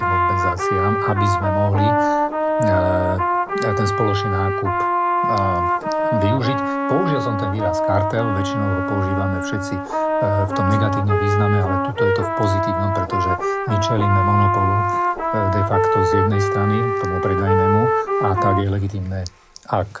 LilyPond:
\new Staff \with { instrumentName = "trombone" } { \time 4/4 \tempo 4 = 103 f'4 g'4 f'8 dis'8 d'4 | dis'4. f'8 g'2 | f'2 dis'4 cis'4~ | cis'4 dis'4 cis'2~ |
cis'4 dis'4 cis'4 gis'4 | cis'8 ais'8 e'4. f'8 g'8 e'8 | f'2 e'4 a'4 | g'2 a'4 g'8 f'8 | }